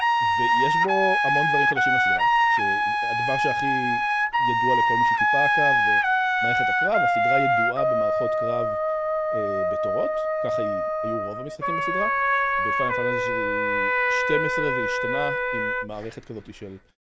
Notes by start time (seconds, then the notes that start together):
0.00 A#5
0.88 G#5
1.75 F#5
2.18 A#5
2.58 G#5
4.32 A#5
5.18 G#5
6.03 F#5
6.93 F5
7.75 D#5
11.61 C#5
12.89 B4